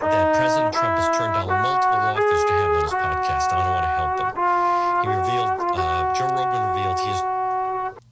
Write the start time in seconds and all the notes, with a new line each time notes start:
0.01 D#4
0.73 E4
1.49 F#4
2.15 G#4
2.90 F#4
4.35 F4
5.06 F#4
5.59 F4
5.76 F#4